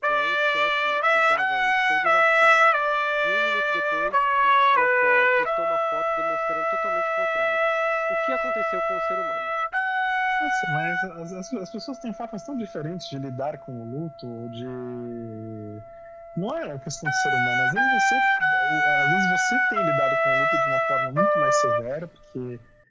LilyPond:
\new Staff \with { instrumentName = "trumpet" } { \time 4/4 \tempo 4 = 88 d''4. e''8 fis''4 e''4 | d''2 cis''4 b'4 | e''1~ | e''2~ e''16 fis''4.~ fis''16~ |
fis''16 e''2.~ e''8.~ | e''1~ | e''4 fis''4 g''4 fis''4~ | fis''4 e''2 d''4 | }